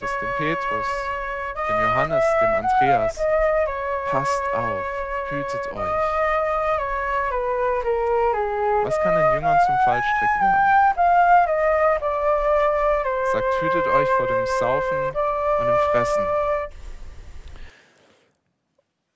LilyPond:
\new Staff \with { instrumentName = "flute" } { \time 4/4 \tempo 4 = 115 cis''2. dis''4 | e''4 fis''8 f''16 e''16 dis''4 cis''4~ | cis''2. dis''4~ | dis''4 cis''4 b'4 ais'4 |
gis'4 dis''4 f''8 fis''8 gis''4 | g''4 f''4 dis''4 d''4~ | d''4 c''2.~ | c''4 d''2. | }